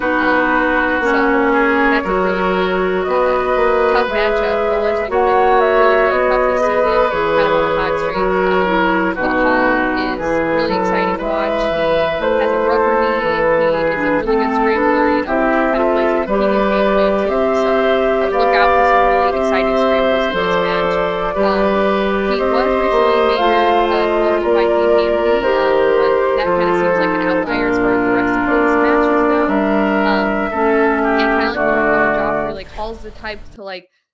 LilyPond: <<
  \new Staff \with { instrumentName = "flute" } { \time 4/4 \tempo 4 = 59 b'4 cis''2 dis''4 | e''4 fis''8 e''8 dis''4 cis''4~ | cis''4 b'2 e''4 | c''4 b'4 a'4 e''4 |
d''4 e''4 f''4 e''4 | d''2 dis''4 f''8 dis''8 | d''4 c''2 ais'4 | d''4 e''2 d''4 | }
  \new Staff \with { instrumentName = "oboe" } { \time 4/4 fis'4. gis'8 ais'4 b'4~ | b'4 cis''4. b'4. | ais'4 fis'4 gis'8 a'8 b'4~ | b'8 a'4 gis'8 a'4 g'8 a'8 |
b'4 c''4 d''4 c''4~ | c''4 b'4 c''2 | ais'2 a'4 f'4~ | f'4 ais'4 a'8 g'8 fis'4 | }
  \new Staff \with { instrumentName = "clarinet" } { \time 4/4 dis'4 cis'4 fis'2 | gis'4 fis'4. gis'16 a'16 gis'4 | fis'8 e'8 dis'4 e'2~ | e'4.~ e'16 d'16 c'8 d'8 e'8 f'8 |
g'1 | a'4 g'2 f'4~ | f'4 g'4 f'8 dis'8 d'4~ | d'2 cis'4 a4 | }
  \new Staff \with { instrumentName = "bassoon" } { \time 4/4 b4 ais4 fis4 b8 ais8 | gis4 ais4 b4 e4 | fis4 b,4 e8 fis8 gis8 e8 | a4 e4 a8 b8 c'4 |
g4 c'4 b4 c'4 | f4 g4 c'8 ais8 a4 | ais4 dis4 f4 ais,4 | ais4 g4 a4 d4 | }
>>